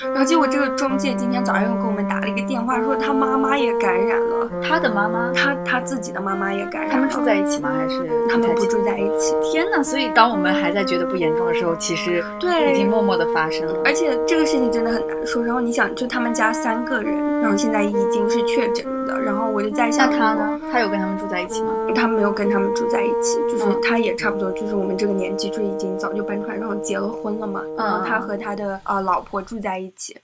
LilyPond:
\new Staff \with { instrumentName = "bassoon" } { \time 4/4 \tempo 4 = 67 c'4 g2 a4 | ais4 f2 f'8 dis'8 | d'8 c'8 ais4 dis4 dis'8 d'8 | c'8 ais8 gis4 ais4 dis4~ |
dis2 dis'4 d'4 | ais4 c'4 d'4 dis'4 | a4 ais2 dis4~ | dis1 | }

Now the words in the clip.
然后结果这个中介今天早上又给我们打了一个电话，说他妈妈也感染了，他的妈妈，他他自己的妈妈也感染了。他们住在一起吗？还是他们？不住在一起。天呐！所以当我们还在觉得不严重的时候，其实对已经默默的发生了。而且这个事情真的很难说。然后你想，就他们家三个人，然后现在已经是确诊了的。然后我就在想，他呢？他有跟他们住在一起吗？他没有跟他们住在一起，就是嗯他也差不多，就是我们这个年纪就已经早就搬出来，然后结了婚了嘛。然后他和他的呃老婆住在一起。